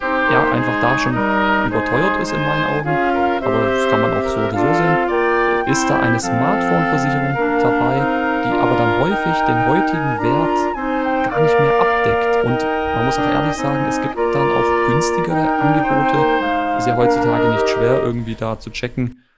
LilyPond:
<<
  \new Staff \with { instrumentName = "flute" } { \time 4/4 \tempo 4 = 106 c''4. cis''8 dis''4 c''4 | gis''4 f''4 e''2 | f''4 g''2 f''4~ | f''1 |
g''4. gis''8 ais''4 gis''8 g''8 | f''2 g''2 | gis''4 ais''2 g''4~ | g''4 f''4. dis''4. | }
  \new Staff \with { instrumentName = "oboe" } { \time 4/4 g'4 gis'4 ais'4 gis'4 | c''4 gis'8 ais'8 c''4. ais'8 | a'4 d''4 c''8 g'8 a'4~ | a'4 ais'2.~ |
ais'2. c''4 | d''2 dis''2~ | dis''4 d''2 ais'4 | c''2 ais'2 | }
  \new Staff \with { instrumentName = "clarinet" } { \time 4/4 dis'1~ | dis'4 f'4 g'2 | f'2 e'4 c'4~ | c'4 d'4 dis'4 f'4 |
dis'2 f'4 dis'4 | ais'1 | dis'4 f'2 dis'4~ | dis'2 d'4 g'4 | }
  \new Staff \with { instrumentName = "bassoon" } { \time 4/4 c'8 ais8 gis4 g4 gis4~ | gis4 cis'4 c'2 | d'8 c'8 ais4 c'4 f4~ | f4 ais4 c'4 d'4 |
dis'2 d'4 c'4 | ais2 dis'4~ dis'16 d'8. | c'4 ais2 dis'8 d'8 | c'8 ais8 gis4 ais4 dis4 | }
>>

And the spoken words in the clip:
ja, einfach da schon überteuert ist in meinen Augen, aber das kann man auch so oder so sehen, ist da eine Smartphone-Versicherung dabei, die aber dann häufig den heutigen Wert gar nicht mehr abdeckt. Und man muss auch ehrlich sagen, es gibt dann auch günstigere Angebote. Ist ja heutzutage nicht schwer, irgendwie da zu checken,